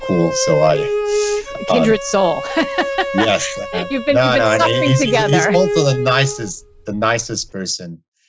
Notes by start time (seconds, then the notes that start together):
0.00 C5
0.71 G#4
1.44 C#5
4.34 C5
5.04 G#4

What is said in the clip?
cool. So I, kindred um, soul. yes, uh, you've been, no, you've been no, he's, together. He's also the nicest, the nicest person.